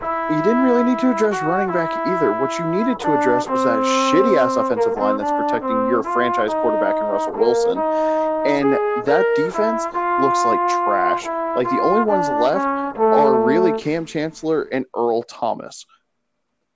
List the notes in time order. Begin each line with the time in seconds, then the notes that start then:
0.01 E4
1.31 F#4
1.69 E4
3.03 D4
3.47 C4
4.75 A#3
4.98 C4
5.19 D4
5.60 C4
6.04 F4
6.46 D#4
7.35 A#3
7.75 D#4
8.61 G#4
9.06 A#4
9.53 E4
9.94 F4
11.23 E4
11.64 F4
12.07 D4
12.52 C#4
12.95 A3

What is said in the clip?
you didn't really need to address running back either. What you needed to address was that shitty ass offensive line that's protecting your franchise quarterback and Russell Wilson. And that defense looks like trash. Like the only ones left are really Kam Chancellor and Earl Thomas.